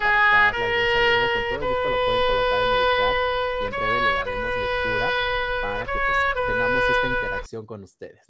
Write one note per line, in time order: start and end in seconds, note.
0.00 0.52 G#4
0.52 1.58 A#4
1.61 3.71 B4
3.71 4.24 C#5
4.25 5.85 B4
5.86 6.35 C#5
6.35 7.41 B4